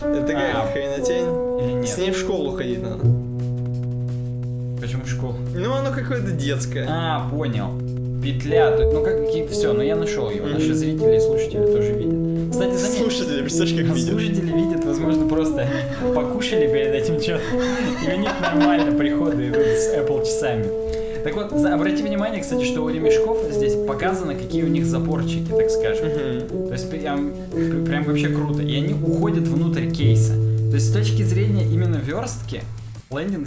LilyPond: \new Staff \with { instrumentName = "tuba" } { \time 4/4 \tempo 4 = 60 d'8 cis'8 b4 fis4 b,4~ | b,1~ | b,8 a4 gis4 dis8 a8 gis8 | e8 b4 e4 e'8 dis'8 cis'8 |
b8 a4 b8 cis'8 d'4 a8~ | a4. d'8 cis'8 b8 a8 gis8 | fis8 e4 a4 fis4 e8 | d4 e4 a,2 | }